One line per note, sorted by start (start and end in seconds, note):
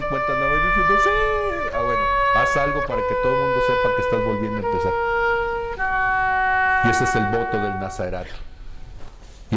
0.00 1.72 D5
1.72 2.87 C#5
2.89 4.62 B4
4.62 5.76 A#4
5.76 8.07 F#4